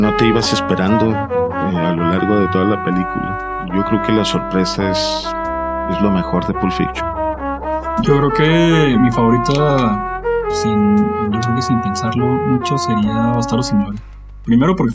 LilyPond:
\new Staff \with { instrumentName = "trombone" } { \time 4/4 \tempo 4 = 138 gis'4 cis'4 dis'8 cis'8 b8 cis'8 | dis'8 e'8 fis'2.~ | fis'8 e'2~ e'8 dis'4 | e'2. fis'4 |
e'8 dis'8 cis'8 dis'8 e'8 gis'8 a'8 dis'8 | gis'8 fis'8 f'4 fis'4. ais'8 | gis'2 fis'2 | gis'4 f'4 cis'2 | }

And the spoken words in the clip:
no te ibas esperando a lo largo de toda la película. Yo creo que la sorpresa es, es lo mejor de Pulp Fiction. Yo creo que mi favorita, sin, yo creo que sin pensarlo mucho, sería Bastardo sin Gloria. Primero porque